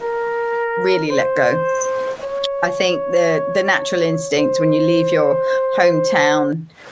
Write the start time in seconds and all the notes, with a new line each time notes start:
0.00 A#4
1.09 C5
2.20 C#5
4.35 C5